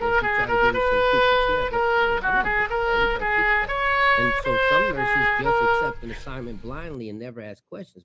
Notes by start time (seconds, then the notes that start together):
0.00 A#4
0.22 G#4
0.48 A#4
0.73 B4
1.71 A#4
2.22 F#4
2.44 G#4
2.70 A#4
3.20 G#4
3.67 C#5
4.44 C5
4.96 G#4
5.44 A#4